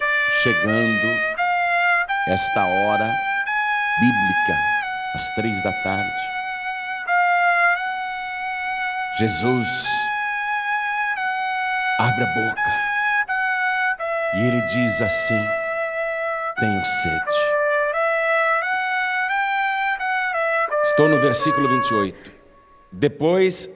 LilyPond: \new Staff \with { instrumentName = "trumpet" } { \time 4/4 \tempo 4 = 87 d''4 dis''4 f''4 g''4~ | g''4 gis''2 fis''4~ | fis''2~ fis''16 f''4 fis''8.~ | fis''2~ fis''16 gis''4.~ gis''16~ |
gis''16 fis''2 gis''4 fis''8.~ | fis''16 e''2.~ e''8. | fis''4 d''4 e''4 fis''4 | g''4 fis''8 e''8 d''4 cis''4 | }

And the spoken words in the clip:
chegando esta hora bíblica, às três da tarde, Jesus abre a boca e ele diz assim: Tenho sede. Estou no versículo 28. Depois,